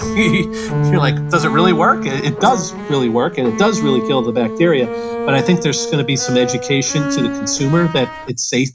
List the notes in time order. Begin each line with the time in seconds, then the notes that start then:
0.00 A3
0.69 D3
1.38 A3
2.05 G#3
2.44 F#3
2.76 G#3
3.46 A3
4.82 A#3
6.18 B3
6.88 C#4
7.59 D#4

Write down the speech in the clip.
You're like, does it really work? It does really work, and it does really kill the bacteria. But I think there's going to be some education to the consumer that it's safe